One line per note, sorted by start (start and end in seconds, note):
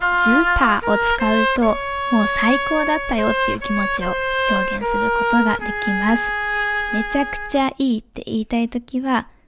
0.00 0.79 F4
0.82 1.19 A#4
1.19 1.59 C5
1.61 3.16 C#5
3.16 3.56 C5
3.60 4.00 C#5
4.00 4.80 C5
4.80 5.59 A#4
5.59 7.59 G#4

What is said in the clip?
super を使うともう最高だったよっていう気持ちを 表現することができます。めちゃくちゃいいって言いたいときは